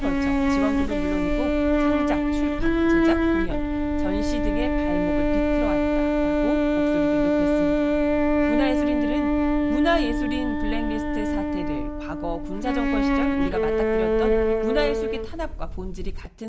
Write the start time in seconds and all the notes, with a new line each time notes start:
0.00 C#4
0.89 D4
2.60 E4
3.50 D4
12.63 C#4
13.52 A3